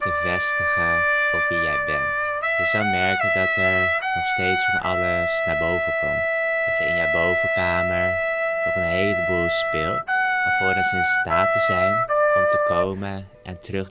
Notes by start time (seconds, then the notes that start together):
0.00 D5
2.42 E5
2.80 F#5
3.20 E5
4.01 F#5
4.83 E5
10.07 F#5
11.29 E5
12.08 D5